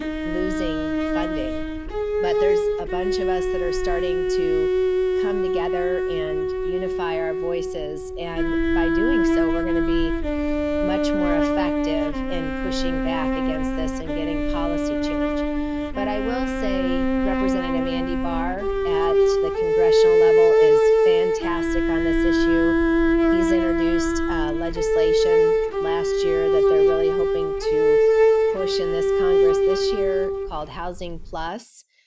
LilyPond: \new Staff \with { instrumentName = "viola" } { \time 4/4 \tempo 4 = 63 dis'2 gis'4 fis'4~ | fis'1~ | fis'8. e'2 d'4~ d'16~ | d'8. c'2 d'4~ d'16~ |
d'8. c'2~ c'8. g'8~ | g'8 a'2 e'4.~ | e'2 a'4 g'4~ | g'4 a'4 g'2 | }